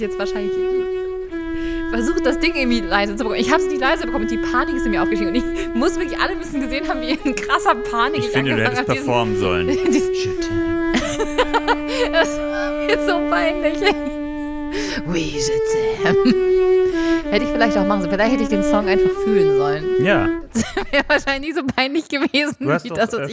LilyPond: \new Staff \with { instrumentName = "viola" } { \time 4/4 \tempo 4 = 94 fis'2 e'2~ | e'4 fis'4 e'2~ | e'2~ e'16 dis'4 gis'8.~ | gis'2~ gis'16 fis'4.~ fis'16~ |
fis'16 e'4 d'2~ d'8.~ | d'1 | a'4 g'8 fis'4 e'8 d'4~ | d'8 cis'8 d'8 fis'8 g'4 fis'8 e'8 | }